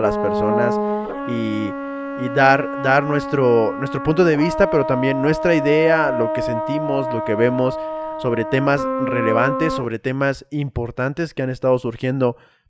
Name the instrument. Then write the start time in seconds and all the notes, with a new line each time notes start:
trombone
0.00 G#3
1.09 C#4
4.39 D#4
8.74 C4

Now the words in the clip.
las personas y, y dar, dar nuestro, nuestro punto de vista, pero también nuestra idea, lo que sentimos, lo que vemos sobre temas relevantes, sobre temas importantes que han estado surgiendo,